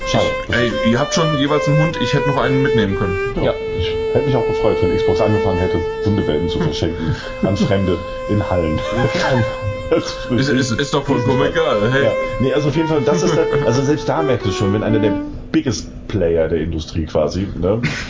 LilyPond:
\new Staff \with { instrumentName = "violin" } { \time 4/4 \tempo 4 = 125 c''4 d''8 c''8 d''4 c''4 | b'4 a'4 g'4 a'4~ | a'1~ | a'2. c''4~ |
c''1~ | c''2. b'4 | c''2~ c''8 ais'8 a'4~ | a'4. g'8 fis'4 d'4 | }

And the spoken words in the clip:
Schade. Ich, ey, ihr habt schon jeweils einen Hund, ich hätte noch einen mitnehmen können. Ja. Ich hätte mich auch gefreut, wenn Xbox angefangen hätte, Hundewelpen zu verschenken an Fremde in Hallen. Das Ist, ist, ist doch vollkommen egal. Hey. Ja. Nee, also auf jeden Fall, das ist der, also selbst da merkst du schon, wenn einer der biggest Player der Industrie quasi, ne,